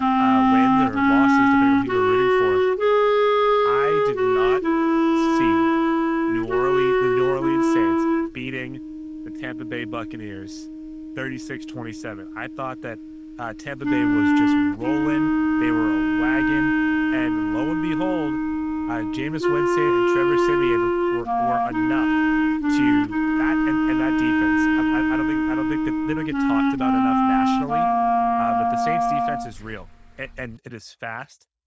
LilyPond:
\new Staff \with { instrumentName = "clarinet" } { \time 4/4 \tempo 4 = 65 c'4 cis'4 fis'4 gis'4~ | gis'8 fis'8 e'2 fis'4 | e'4 dis'2.~ | dis'2. d'4 |
dis'1~ | dis'4 f'2 ais8 dis'8~ | dis'8 d'8 dis'2.~ | dis'8 cis'8 c'4 ais2 | }